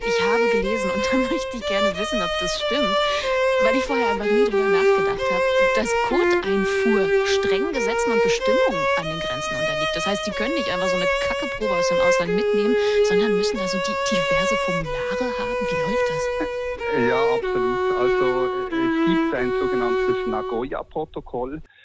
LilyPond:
\new Staff \with { instrumentName = "violin" } { \time 4/4 \tempo 4 = 93 ais'4 c''4. d''8 dis''4 | d''4 c''4 ais'8 gis'8 g'4 | c''4 ais'8 f'8 g'2 | ais'4 c''8 cis''8 dis''2 |
cis''2 c''4 gis'4~ | gis'4 cis''2 b'4~ | b'2 ais'4 fis'4~ | fis'4 e'4 fis'2 | }